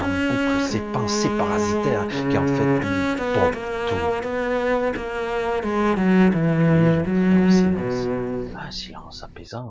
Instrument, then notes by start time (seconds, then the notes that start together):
cello
0.00 C#4
0.69 G#3
2.11 C#3
2.82 C#4
3.18 B3
3.53 A#3
4.23 B3
4.96 A#3
5.63 G#3
5.97 F#3
6.33 E3
7.06 F#3
7.76 B2